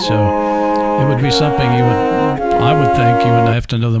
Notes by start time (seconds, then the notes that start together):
0.00 G#3 D#4 C5 G#5
1.19 A#3 C#4 A#4 F#5
1.78 C4 D#4
2.34 C#4 F4 G#4 F5
2.96 A#4